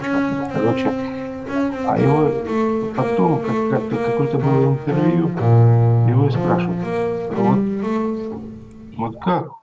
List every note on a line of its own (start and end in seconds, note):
0.00 0.49 C#4
0.49 1.46 C4
1.48 1.72 C#4
1.72 1.96 C4
1.97 2.46 A#3
2.47 2.96 A3
2.96 3.43 A#3
3.43 3.92 A3
3.92 4.41 A#3
4.41 4.90 D#3
4.90 5.39 F3
5.39 6.34 A#2
6.34 6.83 F3
6.83 7.32 A#3
7.34 7.82 G3
7.82 8.31 A3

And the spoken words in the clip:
что-то. Короче, а его потом какое-то было интервью, его и спрашивают, «А вот, вот как,